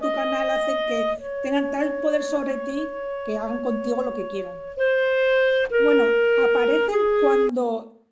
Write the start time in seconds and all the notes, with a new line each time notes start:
0.00 D#5
1.17 C#5
4.77 C5
5.70 A#4
6.90 G#4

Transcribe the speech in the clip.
tu canal hace que tengan tal poder sobre ti que hagan contigo lo que quieran. Bueno, aparecen cuando,